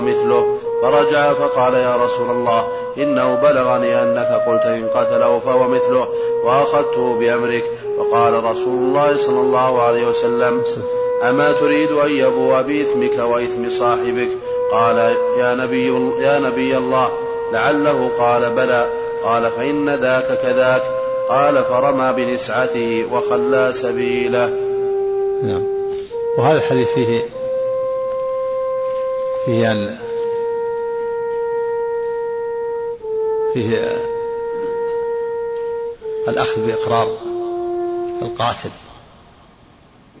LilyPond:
\new Staff \with { instrumentName = "horn" } { \time 4/4 \tempo 4 = 50 gis'8 ais'8 b'4. d''8 cis''8 dis''8 | cis''8 b'8 ais'4. gis'8 fis'8 gis'8 | ais'4 b'4 ais'8 gis'8 fis'4 | b'4 ais'2.~ |
ais'8. c''2 ais'8 gis'8 g'16~ | g'4.~ g'16 ais'4 c''4~ c''16~ | c''4 ais'2~ ais'8 a'8 | ais'2 a'4 f'4 | }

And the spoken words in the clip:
مثله. فرجع فقال يا رسول الله إنه بلغني أنك قلت إن قتله فهو مثله وأخذته بأمرك. فقال رسول الله صلى الله عليه وسلم أما تريد أن يبوء بإثمك وإثم صاحبك؟ قال يا نبي, يا نبي الله. لعله قال بلى. قال فإن ذاك كذاك. قال فرمى بنسعته وخلى سبيله. نعم. وهذا الحديث فيه فيه ال... فيه الأخذ بإقرار القاتل